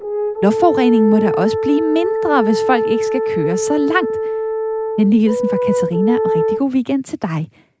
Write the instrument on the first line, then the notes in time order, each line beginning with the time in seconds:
horn
0.00 G#4
0.34 A4
5.25 B4
5.91 A4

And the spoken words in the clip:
Luftforureningen må da også blive mindre, hvis folk ikke skal køre så langt. Venlig hilsen fra Katarina, og rigtig god weekend til dig.